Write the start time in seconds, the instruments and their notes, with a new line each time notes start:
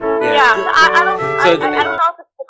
0.00 tuba A3, trombone C#4, horn E4, trumpet A4
0.19 trombone D4, trumpet B4
0.38 trombone E4, horn A4, trumpet C#5
0.78 tuba F#3, trombone F#4, trumpet D5
1.17 tuba C#3, trombone G4, trumpet E5
1.58 tuba D4, trombone F#4, trumpet F#5
1.81 tuba C#4, trombone E4